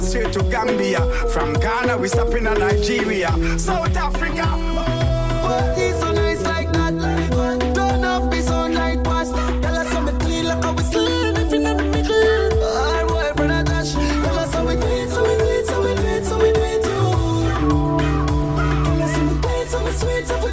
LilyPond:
\new Staff \with { instrumentName = "tuba" } { \time 4/4 \tempo 4 = 99 fis4 b4 ais4 b8 ais8 | gis4 fis8 e8 fis2 | b,4 b8 ais8 gis8 fis8 e4 | b1~ |
b2 e'4 d'4 | a2 d4 d'8 cis'8 | b4 a4 g4 a4 | a,4 d2. | }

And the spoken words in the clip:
straight to Gambia From Ghana we stop in a Nigeria South Africa Party so nice like sound like bass. Tell us something clean like a whistle. If in the middle, our boyfriend a dash. Tell us how we do it, so we do it, so we do it, so we do it too. Tell us how we do it, so we sweet, so we